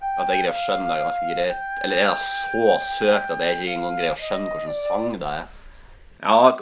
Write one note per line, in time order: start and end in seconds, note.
0.00 0.46 G5
0.46 1.46 F5
1.47 3.66 G5
3.66 4.16 F5
4.18 4.67 D#5
4.67 5.16 D5